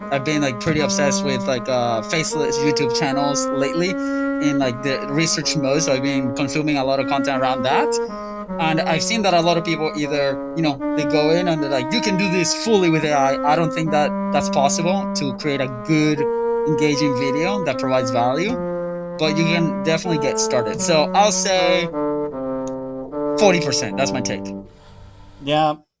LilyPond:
\new Staff \with { instrumentName = "bassoon" } { \time 4/4 \tempo 4 = 78 gis4 g4 gis4 ais4 | c'4 cis'4 gis4 cis4~ | cis4 cis'8 c'8 ais8 gis8 fis4 | gis4 cis4 d'4 dis'4~ |
dis'4 c'4 g2 | gis4 ais4 b4 c'4 | f4 g4 a4 fis4 | e8 d8 c4 d4 g,4 | }